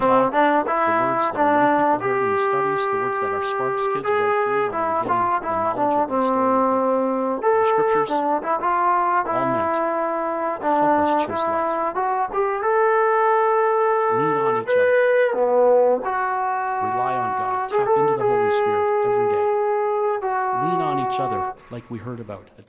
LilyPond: \new Staff \with { instrumentName = "trombone" } { \time 4/4 \tempo 4 = 89 c'8 d'8 e'4 d'4 g'4~ | g'2 gis'4 e'8 f'8 | e'8 d'8 c'2 a'4 | d'8 e'16 f'4 e'2 d'16~ |
d'8. e'4 fis'8 g'8 a'4~ a'16~ | a'4.~ a'16 b'4 b4 fis'16~ | fis'2~ fis'16 gis'16 a'8 gis'4~ | gis'2 fis'2 | }